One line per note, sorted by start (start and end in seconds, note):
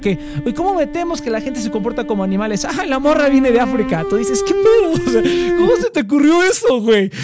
0.00 3.03 D4
3.03 3.97 C4
3.97 4.90 G4
4.93 5.86 F4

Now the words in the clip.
que, "Uy, ¿cómo metemos que la gente se comporta como animales? Ah, la morra viene de África. Tú dices, ¿qué pedo? O sea, ¿cómo se te ocurrió eso, güey?